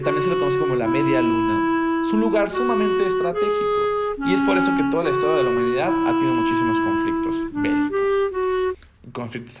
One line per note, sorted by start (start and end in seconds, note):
0.00 0.81 F#4
0.81 2.47 E4
2.51 3.32 F#4
3.32 4.15 G#4
4.16 5.00 C#4
5.01 5.83 F#4
5.83 7.49 E4
7.51 7.90 D4
7.90 8.30 G4
8.30 8.72 F#4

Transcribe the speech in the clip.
también se le conoce como la media luna, es un lugar sumamente estratégico. Y es por eso que toda la historia de la humanidad ha tenido muchísimos conflictos bélicos, conflictos